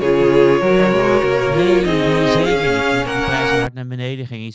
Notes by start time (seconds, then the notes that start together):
0.00 C#3 F4 G#4 C#5
0.61 F#3 F#4 A#4
0.91 G#3
1.22 A#3
1.53 F4
1.83 C4 D#4 G#4 D#5
2.44 C#4 F5
3.04 A#3 A#4 F#5